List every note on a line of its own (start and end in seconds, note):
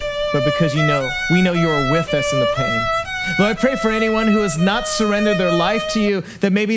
0.00 0.75 D5
0.75 1.00 E5
1.00 1.51 F#5
1.54 2.05 E5
2.07 2.54 D5
2.54 3.04 E5
3.04 3.55 F#5
3.56 4.57 E5
4.57 6.09 D#5